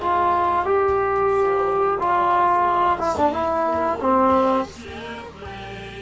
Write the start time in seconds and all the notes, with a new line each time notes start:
0.00 F4
0.65 G4
2.00 F4
2.98 E4
3.17 D4
3.32 E4
4.00 C4